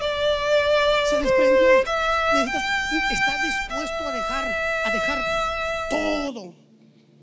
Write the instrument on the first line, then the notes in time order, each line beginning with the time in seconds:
violin
0.00 D5
1.23 C5
1.86 E5
2.46 G5
3.69 E5